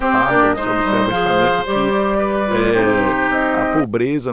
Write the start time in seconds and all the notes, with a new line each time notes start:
0.00 C4 G4 C5
0.27 A#3 D4 D5
0.53 G#3 D#4 C5 D#5
0.84 G3
1.10 F3 G#4 F5
1.65 G3 G4 D5
2.18 B4
2.47 F4
2.73 C3 D#4 G4 C5
3.29 C4 D#5